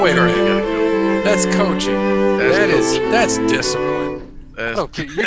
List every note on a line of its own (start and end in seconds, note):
0.00 0.33 F3
0.00 0.59 F4
0.00 1.81 A4
0.00 0.63 D5
0.33 0.62 G3
0.63 0.92 A3
0.63 1.23 E4
0.63 1.82 C5
0.92 1.21 G3
1.22 1.80 F#3
1.22 2.40 D4
1.80 2.39 G3
1.80 3.00 G4
1.80 2.41 B4
2.40 3.03 C3
2.40 2.99 E4
2.40 3.60 A4
3.01 3.59 A2
3.01 3.58 C4
3.01 3.31 F#4
3.33 3.61 E4
3.58 4.18 D3
3.58 4.17 D4
3.58 4.21 F#4
3.58 4.21 B4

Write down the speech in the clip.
wait a minute. got to go. That's coaching. That's That is coaching. that's discipline. Uh, oh, I That's. You